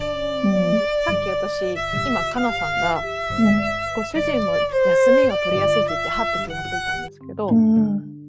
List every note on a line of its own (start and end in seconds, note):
0.00 1.75 D5
1.75 2.34 E5
2.37 2.95 F5
2.95 4.13 E5
4.15 4.72 D5
4.72 5.30 C5
5.30 5.88 D5
5.88 6.47 E5
6.49 7.08 F#5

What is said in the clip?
うん、さっき私今かなさんが、うん、ご主人も休みが取りやすいって言ってはって気がついたんですけど、うん、